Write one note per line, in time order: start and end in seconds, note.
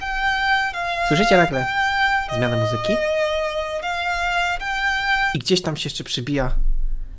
0.00 0.73 G5
0.73 1.50 F5
1.52 2.28 G5
2.28 3.82 D#5
3.82 4.59 F5
4.59 5.36 G5